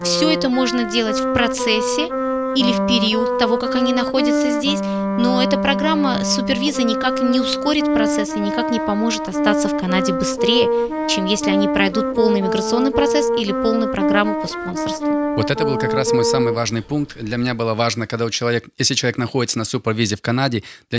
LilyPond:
\new Staff \with { instrumentName = "bassoon" } { \time 4/4 \tempo 4 = 116 f4 f'4 c'4 b4 | c'4 g4 b4 c'4 | d'4 g2.~ | g4 c'2 d'4 |
dis'2 d'4 c'4 | ais4 dis'4 d'4 c'8 ais8 | a4 ais4 c'4 d'8 dis'8 | f'8 dis'8 d'4 a4 ais4 | }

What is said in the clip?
Все это можно делать в процессе или в период того, как они находятся здесь, но эта программа супервиза никак не ускорит процесс и никак не поможет остаться в Канаде быстрее, чем если они пройдут полный миграционный процесс или полную программу по спонсорству. Вот это был как раз мой самый важный пункт. Для меня было важно, когда у человека, если человек находится на супервизе в Канаде, для